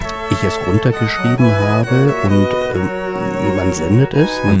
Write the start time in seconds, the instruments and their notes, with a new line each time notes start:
0.00 bassoon A3, cello A4, flute C#5, violin E5
0.92 bassoon G#3, flute D#5, violin F#5
1.17 bassoon F#3
1.37 bassoon E3, cello B4, flute E5, violin G#5
1.59 flute D#5
1.82 bassoon A#2, cello F#4, flute C#5, violin F#5
2.08 violin E5
2.27 bassoon B2, flute B4, violin D#5
2.74 bassoon F#3, flute A#4, violin C#5
4.11 bassoon D#4, flute B4, violin G#5